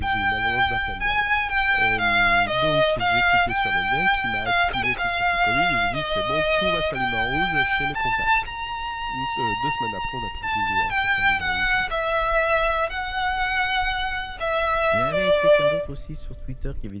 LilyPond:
\new Staff \with { instrumentName = "violin" } { \time 4/4 \tempo 4 = 121 g''2 gis''4 g''4 | f''4 dis''4 f''4 g''4~ | g''4 f''8 g''16 gis''16 f''2 | dis''2 g''2 |
a''4 ais''2.~ | ais''4 a''4 g''4 fis''4 | e''2 fis''2~ | fis''4 e''4. d''4. | }